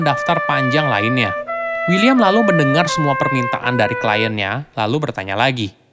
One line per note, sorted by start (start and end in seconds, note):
0.00 1.45 D5
1.46 2.16 E5
2.16 2.88 D5
2.88 3.60 C5
3.62 4.34 B4